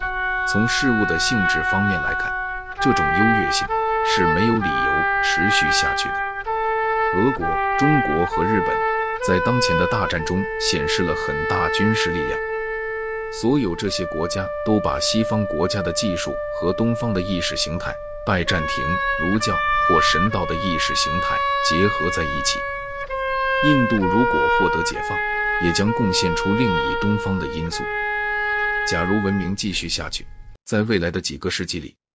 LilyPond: \new Staff \with { instrumentName = "oboe" } { \time 4/4 \tempo 4 = 65 fis'2. g'4 | a'4 g'2 a'4 | g'4 a'4 b'4 a'4~ | a'2. d''4~ |
d''1 | cis''4 d''4 cis''2~ | cis''4 c''4 ais'4 gis'4 | ais'2 gis'2 | }